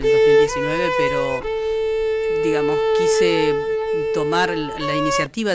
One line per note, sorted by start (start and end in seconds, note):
0.02 0.48 A4
0.48 1.41 B4
1.42 4.79 A4
4.79 5.26 C#5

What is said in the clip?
el 2019, pero digamos, quise tomar la iniciativa